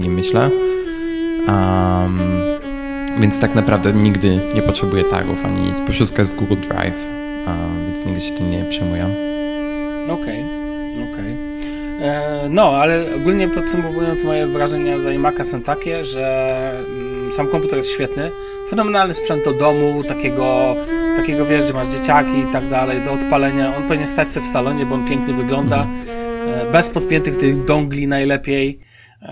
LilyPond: \new Staff \with { instrumentName = "viola" } { \time 4/4 \tempo 4 = 69 fis'4 e'4. d'8 cis'4~ | cis'4 d'8 g'8 cis'4 d'4~ | d'1~ | d'2. e'4 |
f'2 g'2~ | g'2 a'4 d'4 | e'8 d'8 c'4 cis'2 | b2 ais4 fis4 | }